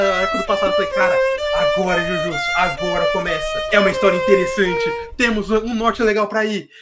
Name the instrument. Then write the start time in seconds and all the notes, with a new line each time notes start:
violin
0.00 E5
0.47 D5
0.91 C5
1.37 D5
1.88 D#5
2.30 F5
2.77 D5
3.25 D#5
3.71 D5
3.92 C5
4.63 A#4